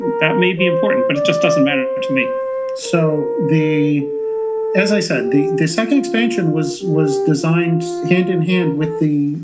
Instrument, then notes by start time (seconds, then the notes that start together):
horn
0.00 A#4
0.57 C5
1.13 D5
1.69 C5
2.82 A#4
3.98 A4
5.08 G4
5.68 F4
6.79 G4
7.35 F4
8.49 A#4
8.79 A4